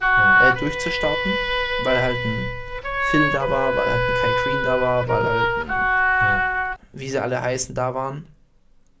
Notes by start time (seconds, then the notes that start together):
0.00 F#4
0.55 B4
2.83 C#5
3.40 B4
5.07 A#4
5.68 F#4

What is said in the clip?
Ja. äh, durchzustarten, weil halt ein Phil da war, weil halt ein Kai Green da war, weil halt ein, ja. wie sie alle heißen, da waren.